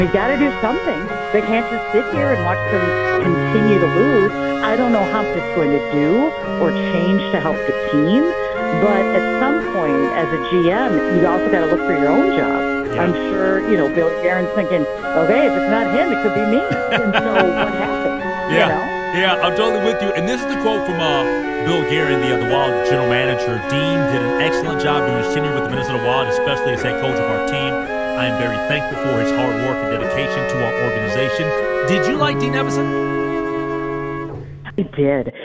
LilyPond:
<<
  \new Staff \with { instrumentName = "trumpet" } { \time 4/4 \tempo 4 = 56 fis''4 f''4 dis''4 cis''4 | f''2 dis''2 | f''4 cis''4 dis''4 f''4 | dis''2 f''2 |
fis''4 a''4 gis''2 | fis''4 gis''2 fis''4 | gis''4 fis''4 gis''4 e''4 | dis''2 cis''2 | }
  \new Staff \with { instrumentName = "horn" } { \time 4/4 cis''2 c''4 gis'4 | cis''2. c''4~ | c''4 ais'4 gis'2~ | gis'4 c''4 cis''2~ |
cis''2 d''4 cis''8 b'8 | a'4 d''4 cis''8 b'8 a'4 | b'4 cis''4 dis''4 cis''4~ | cis''4 c''4 gis'2 | }
  \new Staff \with { instrumentName = "cello" } { \time 4/4 ais'4 gis'4. fis'8 f'4 | gis'4 ais'2 gis'4 | f'2 dis'4 cis'4 | dis'4 gis'2. |
cis'4 fis'2 f'4 | fis'2 f'4 cis'4 | b4 cis'4 gis'2 | a'4 gis'8 fis'8 e'2 | }
  \new Staff \with { instrumentName = "double bass" } { \time 4/4 fis4 gis4 gis,4 cis4 | cis'8 c'8 ais8 gis8 g4 gis4 | a4 ais4 c'4 cis'4 | c'4 gis4 cis'4. b8 |
a8 gis8 fis4 b4 cis'8 d'8~ | d'8 cis'8 b4 cis'4 fis4 | gis4 ais4 c'4 cis'4 | fis4 gis4 cis2 | }
>>